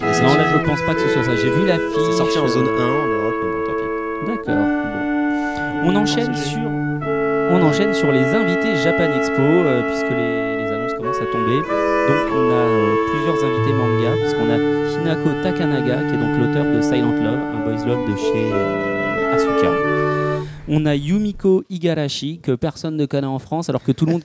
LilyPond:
<<
  \new Staff \with { instrumentName = "trumpet" } { \time 4/4 \tempo 4 = 94 e''4 b'2 cis''4~ | cis''2. fis''4~ | fis''2. e''4~ | e''1~ |
e''4~ e''16 cis''4 d''4 cis''8.~ | cis''2~ cis''16 fis''4.~ fis''16~ | fis''1~ | fis''4 e''4. d''4. | }
  \new Staff \with { instrumentName = "violin" } { \time 4/4 gis'4 b'8 a'8 b'4 a'4~ | a'1~ | a'1~ | a'1~ |
a'2~ a'16 b'4 a'8.~ | a'1~ | a'1 | b'2 a'2 | }
  \new Staff \with { instrumentName = "clarinet" } { \time 4/4 b4 e'2.~ | e'2. d'4~ | d'2. cis'4~ | cis'1~ |
cis'4~ cis'16 fis'4 e'4.~ e'16~ | e'2~ e'16 d'4.~ d'16~ | d'1~ | d'2 cis'4 fis'4 | }
  \new Staff \with { instrumentName = "tuba" } { \time 4/4 e4. fis8 gis4 a4~ | a2. d'4~ | d'4 d2 a4~ | a1~ |
a2~ a16 gis4 a8.~ | a4~ a16 a,4 d4.~ d16~ | d2 d'4. cis'8 | b8 a8 g4 a4 d4 | }
>>